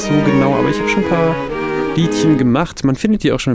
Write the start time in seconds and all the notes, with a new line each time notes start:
0.00 G3 D#4 A#4 D#5
0.25 C#5
0.51 G#3 G#4 B4
0.78 A#4
0.99 C#3 E4 B4
1.26 C#4
1.48 D#3 A#3 G4 A#4
1.74 B3
1.85 C#4
1.98 G#2 B3 D#4 G#4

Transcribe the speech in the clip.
so genau, aber ich habe schon ein paar Liedchen gemacht. Man findet die auch schon